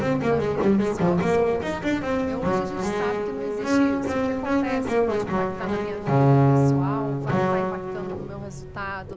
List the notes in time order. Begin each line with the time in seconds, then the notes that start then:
0.00 C4
0.22 A#3
0.38 G#3
0.61 G3
0.78 G#3
0.99 F3
1.21 A#3
1.61 D#4
1.83 D4
2.01 C4
2.43 F#3
2.82 G#3
3.63 C#4
4.07 C4
4.45 C#4
4.65 C4
4.88 A#3
5.08 G#3
5.28 F#3
5.67 G#3
6.07 C#3
7.30 F#3